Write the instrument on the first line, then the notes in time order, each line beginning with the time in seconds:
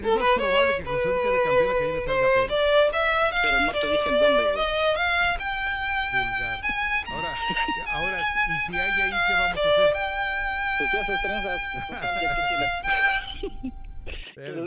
violin
0.03 A4
0.20 B4
0.38 C#5
0.85 B4
2.06 C5
2.49 D5
2.92 E5
3.31 F5
3.73 D5
4.56 D#5
4.96 F5
5.39 G5
6.62 G#5
7.05 A#5
7.86 G#5
8.72 G5
9.11 F5
9.55 D5
9.94 G5
12.01 F5
12.82 G5